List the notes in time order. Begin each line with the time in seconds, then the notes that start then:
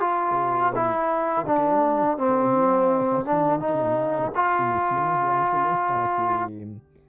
0.00 F4
0.75 E4
1.45 D4
2.17 C4
3.25 D4
3.59 D#4
4.35 F4